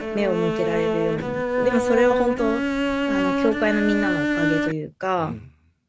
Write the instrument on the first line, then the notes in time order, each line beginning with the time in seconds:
cello
0.00 A3
1.21 B3
2.37 C#4
3.52 D4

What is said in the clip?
目を向けられるようになった。でもそれは本当、あの、教会のみんなのおかげというか、うん